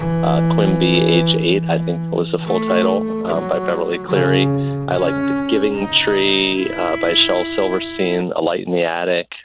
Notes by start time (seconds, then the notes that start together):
0.00 E3
2.47 A3
3.32 F#3
4.11 C#3
4.95 C#4
5.74 D#4
6.56 E4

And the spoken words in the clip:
uh, Quimby, Age Eight, I think was the full title um, by Beverly Cleary. I like The Giving Tree uh, by Shel Silverstein, A Light in the Attic,